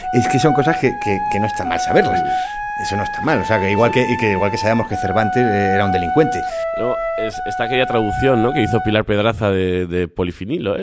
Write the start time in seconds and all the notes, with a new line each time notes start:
0.00 F#5
0.83 G#5
1.63 F#5
2.44 G#5
3.27 A5
4.89 F#5
6.49 E5
7.31 F#5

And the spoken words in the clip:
Es que son cosas que, que- que no está mal saberlas. Eso no está mal. O sea, que igual que, igual que sabíamos que Cervantes eh, era un delincuente. No, es, está aquella traducción ¿no? que hizo Pilar Pedraza de, de Polifinilo, ¿eh?